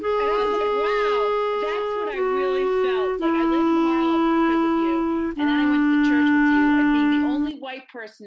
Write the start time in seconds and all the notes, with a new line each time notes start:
0.00 G#4
2.13 F#4
3.19 E4
5.36 D4